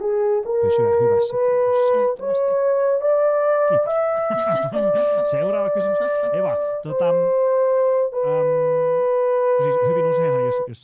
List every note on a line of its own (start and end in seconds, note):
0.00 0.43 G#4
0.45 1.29 A#4
1.29 2.15 B4
2.19 3.00 C#5
3.00 3.86 D5
3.86 4.72 E5
4.73 6.87 D5
6.88 8.12 C5
8.12 10.69 B4